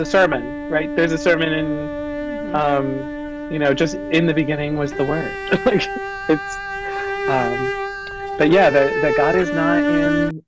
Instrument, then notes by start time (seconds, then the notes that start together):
cello
0.00 D4
4.91 G4
8.51 A4
9.42 D4